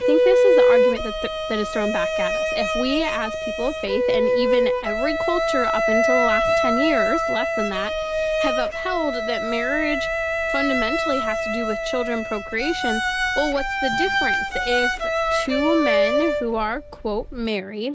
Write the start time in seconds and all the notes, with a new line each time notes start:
0.00 B4
0.95 D#5
3.88 B4
4.83 E5
7.72 D#5
8.72 E5
12.57 F#5
13.56 G5
14.50 F#5
14.99 E5
15.49 D5